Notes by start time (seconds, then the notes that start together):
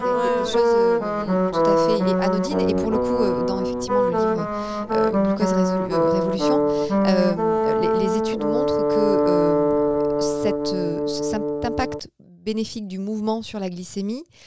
0.00 B3
0.52 A#3
1.00 G#3
1.26 F#3
1.51 E3
1.98 F#3
2.49 F#2
2.89 B2
3.87 B3
4.11 A3
4.35 G#3
4.88 A3
5.11 G3
5.39 F#3
5.89 E3
6.37 D3
6.89 G3
7.36 A3
8.38 D3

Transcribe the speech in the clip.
des, des- Ouais, des ouais. choses euh, Mm. tout à fait anodines. Et pour le coup, euh, dans effectivement le livre euh, Glucose Résolu- euh, Révolution, euh, les, les études montrent que euh, cette, euh, cet impact bénéfique du mouvement sur la glycémie,